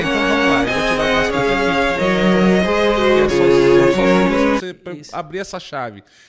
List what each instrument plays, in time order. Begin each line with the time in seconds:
0.00 cello A#3, viola C#4, violin C#5 F#5
0.63 cello C4, viola G#4, violin D#5 G#5
0.99 violin F#5
1.29 cello C#4, violin C#5 F5
1.97 cello F#3, viola A#4, violin D#5
2.61 cello G#3, viola G#4, violin C5
2.97 viola F#4
3.27 cello C#3, viola F4, violin G#4 C#5
3.93 cello F#3, viola C#4, violin A#4
4.27 cello G#3, violin B4